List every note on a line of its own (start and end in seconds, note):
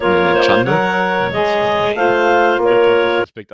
0.00 0.64 A#3
0.00 0.66 F4
0.00 0.34 A#4
0.00 0.64 C#5
0.34 0.63 C5
0.63 1.31 F#3
0.63 1.32 A#4
0.63 1.94 C#5
0.63 1.30 F#5
1.32 1.94 G#3
1.32 1.96 G#4
1.32 1.95 D#5
1.94 2.57 A3
1.94 3.24 F4
1.94 2.62 C5
1.94 2.60 F5
2.57 3.22 A#3
2.57 3.24 A#4
2.64 3.24 C#5